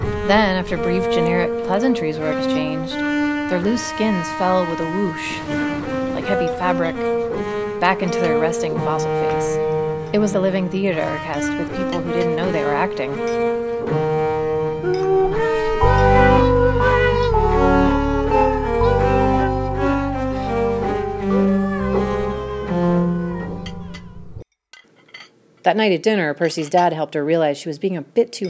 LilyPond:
\new Staff \with { instrumentName = "double bass" } { \time 4/4 \tempo 4 = 82 gis4 ais2 c'4 | d'4 dis'2~ dis'8 d'8 | c'8 b8 c'8 ais8 gis4 ais4 | dis2. dis'8 d'8 |
c'8 ais8 gis4 ais4 dis4~ | dis4 dis'4 c'4 gis4 | cis'4 c'8 ais8 c'4 cis'8 c'8 | ais8 gis8 g4 gis4 f4 | }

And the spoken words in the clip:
Then, after brief generic pleasantries were exchanged, their loose skins fell with a whoosh, like heavy fabric, back into their resting fossil face. It was a living theater cast with people who didn't know they were acting. That night at dinner, Percy's dad helped her realize she was being a bit too